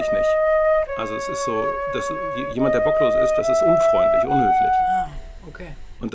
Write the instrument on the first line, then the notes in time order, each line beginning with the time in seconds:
flute
0.00 D#5
0.86 C#5
2.56 D#5
3.40 E5
4.23 F#5